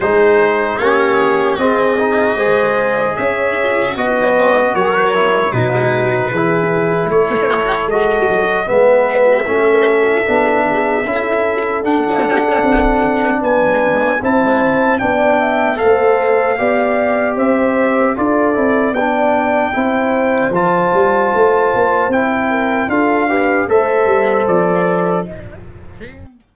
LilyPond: <<
  \new Staff \with { instrumentName = "trumpet" } { \time 4/4 \tempo 4 = 76 c''4 cis''4 dis''2 | e''4 dis''4 cis''4 b'4~ | b'4 cis''4 dis''4 e''4~ | e''2. fis''4~ |
fis''4 gis''4 a''4 g''4 | f''2 e''4 d''4 | g''2 a''2 | g''4 f''4 e''4 d''4 | }
  \new Staff \with { instrumentName = "horn" } { \time 4/4 gis'4 g'4 gis'4 c''4 | cis''4 b'4 ais'4 fis'4 | gis'4 a'2 b'4 | a'4. gis'8 a'2~ |
a'4 b'4 c''4 d''8 e''8 | c''4 d''4 c''4 a'4 | d''4 c''2.~ | c''8 ais'8 a'8 b'8 c''2 | }
  \new Staff \with { instrumentName = "trombone" } { \time 4/4 dis'4 cis'4 c'8 dis'8 gis'4~ | gis'4 fis'4. e'8 dis'4 | e'2 fis'4 b4 | cis'4 d'4 e'4 d'4~ |
d'2 e'4 d'4 | a'4 g'2 f'8 e'8 | d'4 e'4 f'2 | e'4 f'8 g'8 a'2 | }
  \new Staff \with { instrumentName = "tuba" } { \time 4/4 gis4 ais4 c'4 gis4 | cis'4 b4 fis4 b,4 | e4 a4 gis8 fis8 gis4 | a4 b4 cis'4 d'4 |
c'4 b4 c'4 b4 | a4 b4 c'4 d'8 c'8 | b4 c'4 f8 g8 a8 ais8 | c'4 d'4 a8 g8 f4 | }
>>